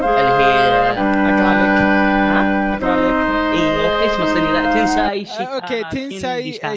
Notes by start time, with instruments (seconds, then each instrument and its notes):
0.00 bassoon G#3, clarinet G#4, oboe C5, flute F5
0.94 bassoon G3, clarinet D4, oboe B4, flute G5
2.79 bassoon C4, clarinet D#4, oboe C5, flute D#5
3.27 bassoon G#3
3.71 clarinet G#4
4.17 clarinet D#4
4.62 flute F5
4.85 flute F#5